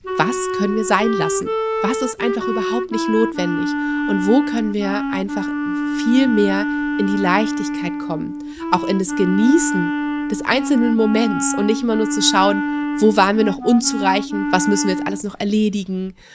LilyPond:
\new Staff \with { instrumentName = "clarinet" } { \time 4/4 \tempo 4 = 126 fis'2 g'4 a'4~ | a'8 g'8 fis'4 e'4 d'4~ | d'2 cis'4 d'4~ | d'1~ |
d'2 e'4 d'4~ | d'2 cis'8 d'8 cis'4~ | cis'4 d'2. | cis'8 b8 cis'4 d'2 | }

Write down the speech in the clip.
was können wir sein lassen? Was ist einfach überhaupt nicht notwendig? Und wo können wir einfach viel mehr in die Leichtigkeit kommen? Auch in das Genießen des einzelnen Moments und nicht immer nur zu schauen, wo waren wir noch unzureichend, was müssen wir jetzt alles noch erledigen,